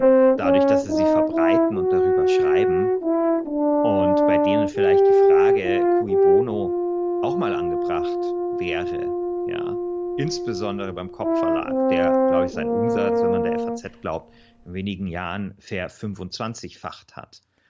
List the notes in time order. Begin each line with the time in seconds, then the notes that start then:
0.00 C4
0.41 C#4
0.88 D#4
1.31 E4
1.72 F#4
3.01 E4
3.45 D4
4.74 G4
5.63 F4
6.07 G4
6.46 F4
11.20 E4
11.65 C4
12.53 A#3